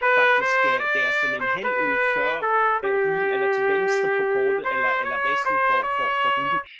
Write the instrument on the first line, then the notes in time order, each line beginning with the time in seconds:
trumpet
0.01 B4
0.41 C5
0.79 D5
1.39 C5
1.63 B4
2.41 A4
2.83 G4
4.64 C5
5.04 C#5
5.45 C5
5.83 C#5